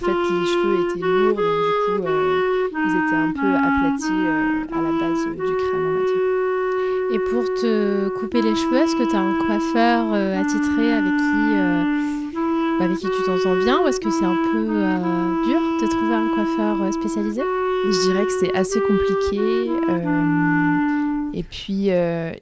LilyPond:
\new Staff \with { instrumentName = "clarinet" } { \time 4/4 \tempo 4 = 90 f'4. fis'8 gis'4 fis'4 | dis'4 cis'4 dis'4 e'4 | fis'1~ | fis'8 e'2. d'8~ |
d'2~ d'8 e'4 fis'8~ | fis'4 e'4 dis'8 e'4.~ | e'2 fis'2 | g'4 fis'8 e'8 d'2 | }